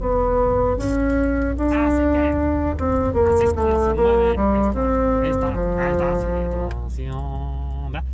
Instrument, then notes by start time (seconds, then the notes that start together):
bassoon
0.00 B3
0.76 C#4
1.57 D4
2.78 C4
3.13 A#3
3.55 A3
3.95 A#3
4.35 G3
4.73 C4
5.54 F3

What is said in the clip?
Así que, así es como se mueve esta, esta, esta situación.